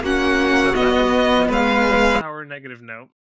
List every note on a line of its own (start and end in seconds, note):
0.00 0.73 A#3
0.00 0.74 C#4
0.00 1.48 F#4
0.00 0.74 F#5
0.74 2.20 B3
0.74 1.49 B3
0.74 1.48 D#5
1.48 2.21 G#3
1.48 2.21 B4
1.48 2.21 F5